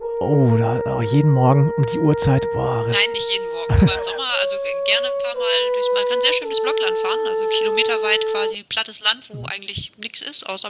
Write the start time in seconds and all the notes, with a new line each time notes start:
0.00 A#4
4.29 C#5
5.34 B4
6.41 A4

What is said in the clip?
Oh, da, oh, jeden Morgen um die Uhrzeit. Boah. Nein, nicht jeden Morgen, aber im Sommer, also gerne ein paar Mal durch, man kann sehr schön durchs Blockland fahren, also kilometerweit quasi plattes Land, wo eigentlich nichts ist, außer